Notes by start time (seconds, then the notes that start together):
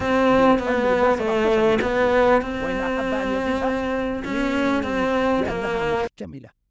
0.00 C4
0.58 B3
1.18 A3
1.81 B3
2.41 C4
4.24 C#4
4.83 C4
5.48 A#3